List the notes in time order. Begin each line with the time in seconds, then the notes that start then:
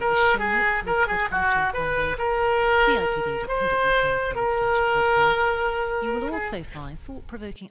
0.00 A#4
0.38 G#4
0.86 A#4
1.07 G#4
1.31 F#4
1.73 B4
2.18 A#4
3.47 C5
4.35 A#4
6.31 G#4